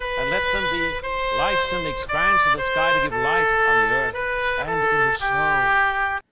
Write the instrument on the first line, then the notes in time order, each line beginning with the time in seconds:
oboe
0.00 B4
1.02 C5
2.08 D5
2.57 C5
3.11 A4
4.13 B4
4.67 A4
5.20 G4